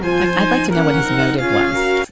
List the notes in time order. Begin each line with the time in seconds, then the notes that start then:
0.00 F3 F4 C5 G#5
0.35 D#4
0.68 A#3 C#4 A#4 F#5
1.04 C4 D#4
1.37 C#4 F4 G#4 F5
1.71 F#4 A#4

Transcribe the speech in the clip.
Like, I'd like to know what his motive was.